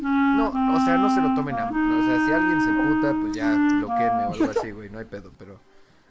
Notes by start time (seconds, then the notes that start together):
0.00 C#4
0.50 C4
1.47 A#3
1.70 D#4
3.37 D4
3.84 A#3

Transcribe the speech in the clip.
No, o sea, no se lo tomen a... no, o sea, si alguien se emputa, pues ya bloqueenme o algo así, güey, no hay pedo, pero...